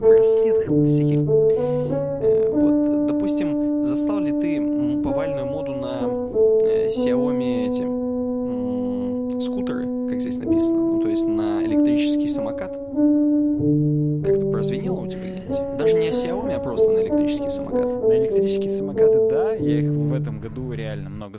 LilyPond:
\new Staff \with { instrumentName = "tuba" } { \time 4/4 \tempo 4 = 95 a4 d4 a8 b8 cis'8 a8 | d'1 | cis'4. b8 a4 b4~ | b1~ |
b8 e'2 d'4 cis'8~ | cis'8 d'4 d4 g4 fis8~ | fis8 cis'8 a8 b8 cis'8 a8 d'8 cis'8 | b8 a8 g4 a4 d4 | }